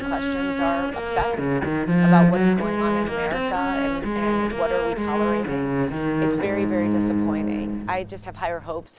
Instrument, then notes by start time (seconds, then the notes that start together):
cello
0.00 C#4
0.92 A#3
1.37 C#3
1.64 D#3
1.87 F3
2.33 F#3
2.60 G#3
3.06 A#3
3.32 C4
3.54 C#4
4.04 G#3
4.50 A#3
4.96 G#3
5.47 C#3
5.91 D#3
6.43 G#2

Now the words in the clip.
questions are upsetting about what is going on in america and and what are we tolerating it's very, very disappointing. I just have higher hopes